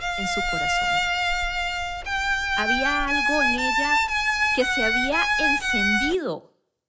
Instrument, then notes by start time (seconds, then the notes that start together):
violin
0.00 F5
2.05 G5
3.06 G#5
3.58 A5
4.08 G#5
4.60 F#5
5.11 G#5
5.60 F#5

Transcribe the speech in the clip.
en su corazón. Había algo en ella que se había encendido